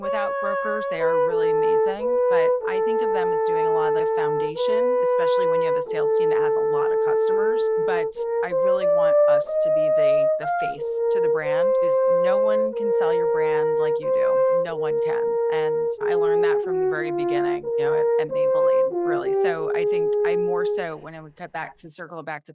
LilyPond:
\new Staff \with { instrumentName = "horn" } { \time 4/4 \tempo 4 = 92 cis''4. b'8 a'4 b'4 | a'2. b'4~ | b'4 a'2.~ | a'8 ais'8 c''8 d''4 dis''4. |
f''8 ais'4 c''2 ais'8~ | ais'4. c''4 ais'4.~ | ais'8 gis'4 fis'8 f'4 ais'4 | c''4 f'8 g'8 gis'2 | }